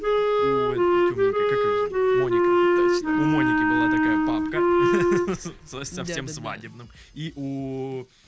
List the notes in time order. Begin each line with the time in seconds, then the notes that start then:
0.00 G#4
0.74 F4
1.15 G4
1.31 G#4
1.90 F#4
2.27 F4
3.01 D#4
4.52 F4